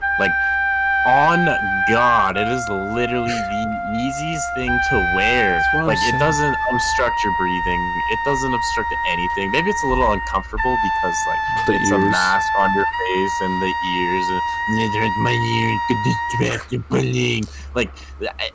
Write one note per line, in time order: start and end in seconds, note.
0.00 2.33 G5
2.33 4.66 F5
4.66 5.83 G5
5.88 7.04 A5
7.04 10.57 A#5
10.57 12.92 A5
12.92 16.45 A#5